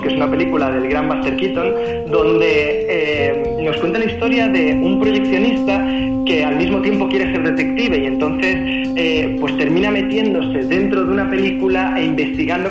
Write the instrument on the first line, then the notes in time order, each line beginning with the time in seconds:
tuba
0.00 C4
1.58 A#3
2.08 A3
3.16 A#3
4.22 C4